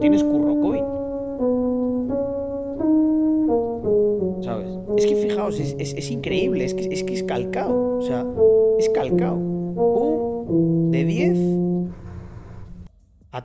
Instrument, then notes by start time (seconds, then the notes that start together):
tuba
0.00 D4
0.70 C#4
1.39 B3
2.08 C#4
2.79 D#4
3.48 A#3
3.84 G#3
4.18 F#3
4.87 G#3
5.57 C#3
6.29 F#3
7.66 B3
8.36 A3
9.10 F3
9.76 A#3
10.49 E3
11.17 F3